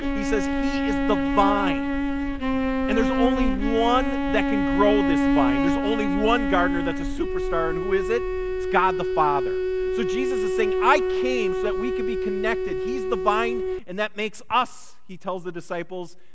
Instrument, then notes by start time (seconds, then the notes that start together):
viola
0.00 C#4
2.39 C4
3.59 C#4
7.19 F#4